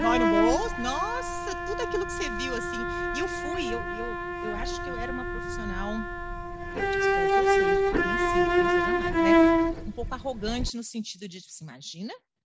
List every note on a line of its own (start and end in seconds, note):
0.00 0.56 E4
0.56 6.76 F4
6.78 7.93 G4
7.97 9.12 F4
9.12 9.70 E4